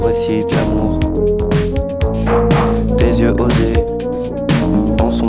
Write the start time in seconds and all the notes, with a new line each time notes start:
0.00 A#3
0.56 D#4
1.15 G#3
1.71 C#4
2.27 A#3
2.88 B3
3.42 F#3
3.73 A#3
4.02 B3
4.30 C#4
4.57 D#4
4.88 C#4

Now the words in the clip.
récitent l'amour. Tes yeux osés en son